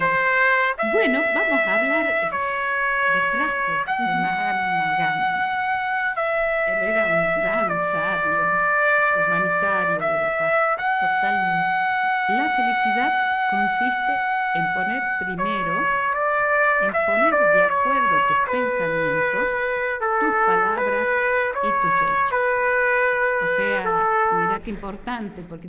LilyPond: \new Staff \with { instrumentName = "trumpet" } { \time 4/4 \tempo 4 = 78 c''4 e''2 cis''4~ | cis''4 fis''2. | e''2 d''2~ | d''4 e''4 fis''2~ |
fis''1 | cis''4 d''4 e''8 d''8 cis''4 | b'2 a'4 b'4 | cis''4 b'2 a'4 | }